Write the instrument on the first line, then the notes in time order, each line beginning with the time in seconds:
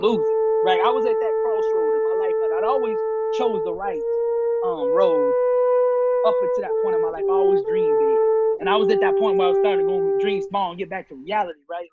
horn
0.00 A4
3.84 A#4
4.77 B4
6.66 A4
7.16 G4
7.64 A4
8.61 G4